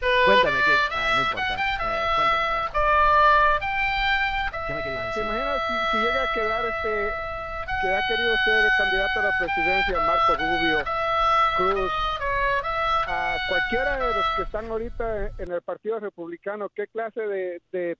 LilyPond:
\new Staff \with { instrumentName = "oboe" } { \time 4/4 \tempo 4 = 133 b'4 d''4 e''4 fis''8 g''8 | e''2 d''2 | g''2 e''2~ | e''1~ |
e''4 fis''2.~ | fis''4 g''4 e''4 fis''4 | e''2 dis''4 cis''4 | e''4 fis''2 e''4 | }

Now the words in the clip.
cuéntame, que, ah, no importa. Eh, cuéntame, a ver. ¿Qué me querías ¿Te decir? imaginas si, si llega a quedar este que ha querido ser candidato a la presidencia Marco Rubio, Cruz, a cualquiera de los que están ahorita en el Partido Republicano, ¿qué clase de, de